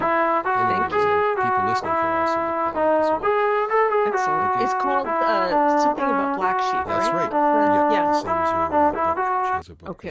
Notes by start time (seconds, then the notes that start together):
0.00 E4
0.45 F#4
0.91 G#4
1.36 F#4
1.84 E4
2.74 D#4
3.22 G#4
3.69 A4
3.89 G#4
4.12 F#4
5.05 E4
5.50 D4
5.98 C#4
6.41 F#4
6.88 E4
7.31 D4
8.26 E4
8.70 D4
8.94 E4
9.16 F#4